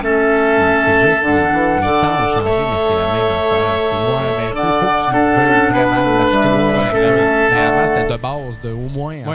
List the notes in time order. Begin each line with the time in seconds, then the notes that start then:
0.00 A3 C#4 A4 E5
1.21 D3 D4 F#5
1.52 E3
1.81 D3 A4 D5
2.42 A3 C#5 E5
4.52 D3 D5 F#5
5.10 D4 A4
5.43 C#4
5.71 B3 B4
6.03 A3
6.30 G3 E5
6.90 A3 C#4 A4
7.49 D3 A3 F#5